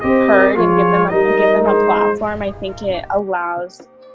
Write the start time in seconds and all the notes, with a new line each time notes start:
0.00 C4 G4 C5 D#5
0.29 A#4
0.54 F3 F4 G#4 C#5
1.08 G3 D#4 A#4 D#5
1.65 G#3 C5
1.88 G#4